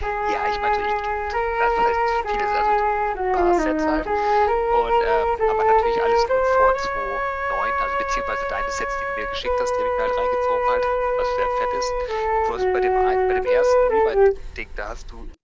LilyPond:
\new Staff \with { instrumentName = "flute" } { \time 4/4 \tempo 4 = 134 gis'2. ais'4~ | ais'4 gis'2 fis'8 f'8 | dis'4 gis'4 ais'2 | a'4 ais'4 c''4 cis''4~ |
cis''1~ | cis''4 b'2.~ | b'2. a'4 | fis'2 b'4 a'8 g'8 | }